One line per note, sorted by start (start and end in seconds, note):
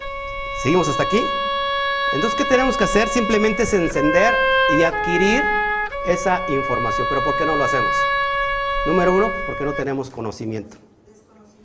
0.00 3.93 C#5
3.94 4.91 C5
4.91 5.89 G#4
5.91 9.84 C#5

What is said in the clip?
¿Seguimos hasta aquí? Entonces, ¿qué tenemos que hacer? Simplemente es encender y adquirir esa información. ¿Pero por qué no lo hacemos? Número uno, pues porque no tenemos conocimiento.